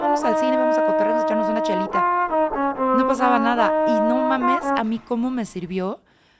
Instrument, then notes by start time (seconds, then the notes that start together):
trombone
0.00 D4
0.21 D#4
1.92 F4
2.29 D#4
2.54 C#4
2.75 C4
3.17 C#4
3.56 D#4
4.40 F4
4.61 C#4